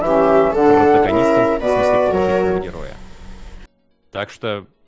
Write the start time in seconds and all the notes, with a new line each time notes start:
0.00 E3 C#4 G4 E5
0.51 D3 D4 A4 F#5
1.05 C#3 E4 A#4 E5
1.59 B2 F#4 B4 D5
2.11 F#3 A#4 C#5